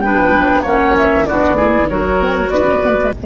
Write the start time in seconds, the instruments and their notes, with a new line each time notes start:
0.00 bassoon B3, clarinet D4, oboe B4, flute G5
0.61 bassoon A#3, clarinet C#4, oboe C#5, flute F#5
0.97 flute E5
1.25 bassoon B3, clarinet D4, oboe F#4, flute D5
1.56 clarinet E4, oboe G#4
1.88 bassoon F#3, clarinet F#4, oboe A#4, flute C#5
2.49 bassoon B3, oboe B4, flute D5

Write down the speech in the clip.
know. And we're all physically watching it being. Mm. Well, it's going to be contested